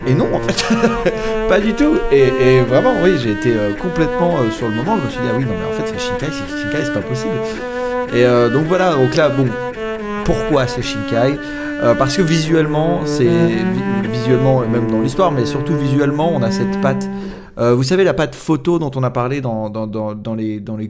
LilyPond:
\new Staff \with { instrumentName = "cello" } { \time 4/4 \tempo 4 = 111 ais,4 ais4 a4 ais4 | c'4 d'4 dis'4 b4 | e'8 dis'8 cis'8 b8 a4 b8 cis'8 | d'4 a4 b4 cis'8 d'8 |
e'8 dis'8 cis'8 b8 a8 gis8 a8 b8 | cis'4 d'2 d4~ | d8 e8 fis8 g8 a4 a,4 | d2 g2 | }